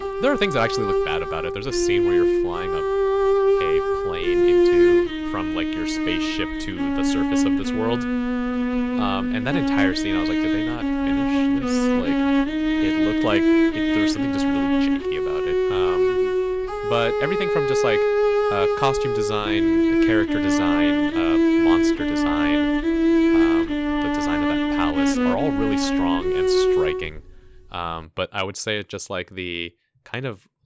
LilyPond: \new Staff \with { instrumentName = "viola" } { \time 4/4 \tempo 4 = 71 g'2 f'4 g'4~ | g'4 f'4 dis'2 | cis'4 b2~ b16 cis'8 dis'16~ | dis'8. cis'4 b8 cis'8 dis'4 e'16~ |
e'16 dis'8 cis'4 fis'2 gis'16~ | gis'2. e'4 | d'4 e'4 d'4 e'4 | d'4. cis'16 b16 cis'4 fis'4 | }